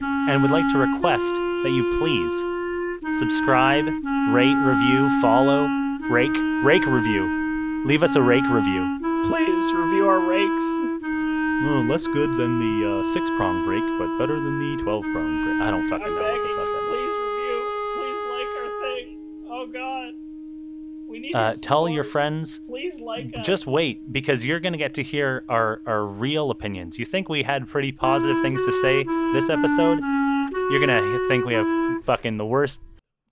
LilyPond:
\new Staff \with { instrumentName = "clarinet" } { \time 4/4 \tempo 4 = 60 cis'4 f'2 dis'4 | cis'2 dis'2 | cis'4 e'2 dis'4 | e'2. dis'4 |
gis'2. dis'4~ | dis'1~ | dis'1 | e'8 fis'8 e'8 d'8 cis'8 fis'4 e'8 | }